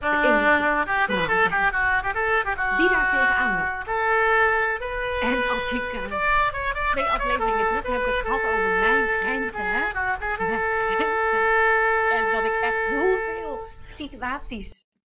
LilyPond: \new Staff \with { instrumentName = "oboe" } { \time 4/4 \tempo 4 = 140 d'2 g'8 b'8 a'8 g'8 | fis'8. g'16 a'8. g'16 fis'2~ | fis'4 a'2~ a'16 b'8.~ | b'2~ b'16 d''4 cis''8 d''16~ |
d''16 e''8 cis''8 a'4 b'4 a'8.~ | a'2~ a'16 gis'4 fis'8 gis'16~ | gis'16 a'2.~ a'8.~ | a'1 | }